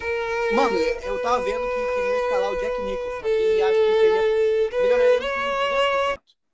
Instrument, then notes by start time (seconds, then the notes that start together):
violin
0.00 A#4
1.02 B4
3.22 A4
4.71 B4
5.20 C#5